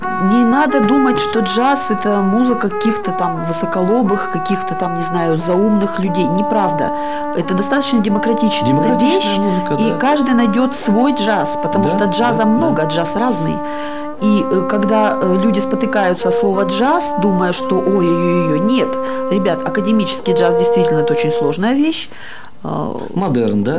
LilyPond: \new Staff \with { instrumentName = "trombone" } { \time 4/4 \tempo 4 = 89 fis'4 gis'4 fis'2 | gis'8 fis'8 e'4 fis'2 | e'4 d'2 cis'4 | d'2. cis'4 |
d'1~ | d'4 c'2. | ais8 c'8 d'4 c'2~ | c'2 ais2 | }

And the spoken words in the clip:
э, не надо думать, что джаз– это музыка каких-то там высоколобых, каких-то там, не знаю, заумных людей. Неправда. Это достаточно демократичная, Демократичная вещь, музыка, и да. каждый найдет свой джаз, потому Да, что джаза да, много, да. джаз разный. И э, когда э, люди спотыкаются о слово джаз, думая, что ой-ой-ой, нет, ребят, академический джаз действительно это очень сложная вещь. Э, Модерн, да?